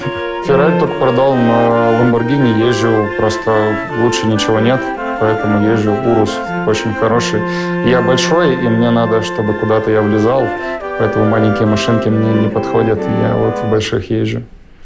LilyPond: <<
  \new Staff \with { instrumentName = "clarinet" } { \time 4/4 \tempo 4 = 139 cis''4 c''4 cis''4 dis''4 | f''4 g''2 a''4~ | a''2 g''4. f''8~ | f''4. e''4 f''4 g''8~ |
g''8 a''2.~ a''8~ | a''2. g''4 | a''4 g''4 f''4 e''4 | d''4 c''4 d''2 | }
  \new Staff \with { instrumentName = "flute" } { \time 4/4 ais'4. a'8 ais'4 g'4 | ais'2 c''2 | e''4 a'4 d''8 b'8 g'8 c''8 | a'8 d''8 ais'8 g'4 c''8 a'8 ais'8 |
c''1~ | c''1 | f''8 e''8 d''2 c''4 | b'4 g'4 a'4 b'4 | }
  \new Staff \with { instrumentName = "clarinet" } { \time 4/4 f'2. dis'4 | f'4 dis'8 f'8 g'4 f'4 | e'4 f'4 d'8 g'8 e'8 c'8 | f'8 d'8 b16 ais16 c'4. f'4 |
e'8 f'2.~ f'8~ | f'2. g'4 | f'4 g'2.~ | g'8 f'8 e'4 c'4 b4 | }
  \new Staff \with { instrumentName = "cello" } { \time 4/4 ais4 f4 ais4 c'4 | d'4 dis'4 e'4 f'8 e'8 | d'8 cis'8 d'8 c'8 b8 g8 c'8 a8 | d'8 ais8 g8 c'8 ais8 a8 f8 c'8~ |
c'8 f2.~ f8~ | f2 f'4 e'4 | d'8 c'8 b2 c'4 | g4 c4 fis4 gis4 | }
>>